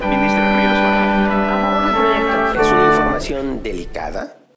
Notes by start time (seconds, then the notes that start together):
0.00 G3 D4 B4 G5
1.29 E5
1.92 A3 C#4 A4
2.26 G4
2.54 D3 A3 F#4 D5